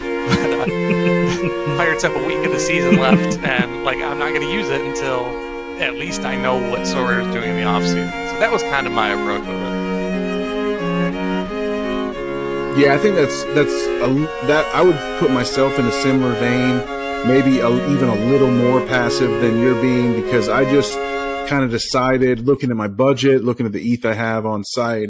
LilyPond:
<<
  \new Staff \with { instrumentName = "violin" } { \time 4/4 \tempo 4 = 89 ais'4 c''4 cis''4 c''4~ | c''4 ais'2.~ | ais'4 dis''2 f''4~ | f''2 dis''2 |
cis''8 dis''4. cis''2~ | cis''4 fis''2 f''4 | fis''4 f''4 dis''2 | cis''2 dis''4 f''4 | }
  \new Staff \with { instrumentName = "violin" } { \time 4/4 f'4 a'4 ais'2 | a'4 f'2.~ | f'4 ais'2 a'4 | ais'4 f'4 ais'4 gis'4~ |
gis'8 ais'8 gis'8 fis'8 f'2 | gis'4 cis''4 dis''4 cis''4 | dis''4 cis''2 c''4 | gis'4 ais'4 c''4 cis''4 | }
  \new Staff \with { instrumentName = "viola" } { \time 4/4 cis'4 f'2 fis'4 | f'8 dis'8 cis'2.~ | cis'2 c'8 ais8 c'4 | cis'2. c'4 |
cis'4 c'4 gis2 | f'4 ais'4 gis'2~ | gis'2 ais'4 gis'8 fis'8 | f'4. fis'4 gis'4. | }
  \new Staff \with { instrumentName = "cello" } { \time 4/4 ais4 f4 ais4 dis4 | f4 ais2.~ | ais4 g4 fis4 f4 | ais4 gis4 fis4. gis8 |
f8 fis8 gis4 cis2 | cis'8 c'8 ais4 c'4 cis'4 | c'4 cis'4 fis4 gis4 | cis4 ais4 gis4 cis'4 | }
>>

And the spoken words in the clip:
But uh, Pirates have a week of the season left, and like I'm not going to use it until at least I know what Sorare is doing in the off season. So that was kind of my approach with it. Yeah, I think that's that's a, that I would put myself in a similar vein, maybe a, even a little more passive than you're being because I just kind of decided looking at my budget, looking at the ETH I have on site